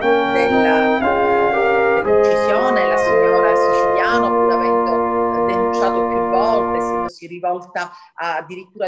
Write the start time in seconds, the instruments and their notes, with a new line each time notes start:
0.00 tuba A#3, trombone C#4, horn A#4, trumpet G5
0.49 tuba C4, trombone D#4
1.01 tuba C#4, trombone F4, horn G#4, trumpet F5
1.52 trombone G4, horn A#4
2.04 tuba G#3, trombone G#4, horn C5, trumpet D#5
2.56 trombone F#4
3.05 tuba A3, trombone F4
4.07 tuba A#3, horn A#4, trumpet D5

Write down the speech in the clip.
della, uh, dell'uccisione la signora Siciliano, pur avendo eh, denunciato più volte, essendosi rivolta addirittura